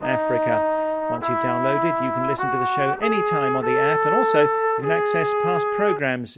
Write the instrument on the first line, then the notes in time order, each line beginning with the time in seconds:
trombone
0.01 D#4
1.21 E4
2.38 F#4
3.01 G#4
3.61 A4
4.82 G#4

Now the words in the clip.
Africa. Once you've downloaded, you can listen to the show anytime on the app, and also you can access past programs